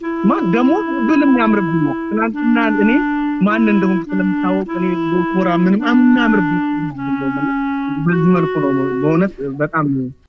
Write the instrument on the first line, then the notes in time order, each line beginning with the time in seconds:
clarinet
0.00 E4
2.32 D4
3.46 E4
4.05 D4
4.65 E4
5.77 D4
6.93 C#4
8.09 F#4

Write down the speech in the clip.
ማን ደግሞ ብልም ያምርብኛል ትናንትና እኔ ማን እንደሆንኩ ስለምታወቅ እኔ ኮራ ምንም የሚያምርብኝ አይደለሁም እና በዚህ መልኩ ነው በእውነት በጣም